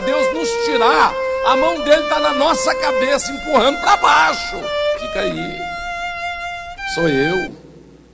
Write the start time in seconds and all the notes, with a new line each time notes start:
0.00 C5
0.33 A#4
1.09 C5
1.75 D5
2.47 C5
3.20 F5
4.61 D5
4.98 D#5
5.35 F5
6.77 G5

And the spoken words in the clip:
Deus nos tirar, a mão dele está na nossa cabeça, empurrando para baixo. Fica aí, sou eu.